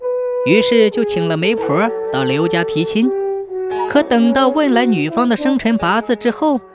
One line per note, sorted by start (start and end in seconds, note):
0.00 0.91 B4
0.91 1.38 G#4
1.41 3.01 A4
3.01 3.48 G4
3.48 3.94 F#4
3.94 4.06 E4
4.10 4.16 D4
4.16 4.63 C#4
4.63 5.08 F#4
5.08 5.32 E4
5.38 5.61 D4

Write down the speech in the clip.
于是就请了媒婆到刘家提亲。可等到问来女方的生辰八字之后，